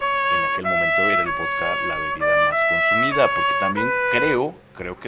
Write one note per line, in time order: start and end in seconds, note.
0.00 0.62 C#5
0.63 1.25 E5
1.25 2.19 C#5
2.20 2.51 D5
2.51 3.11 E5
3.11 3.73 C#5
3.75 4.38 B4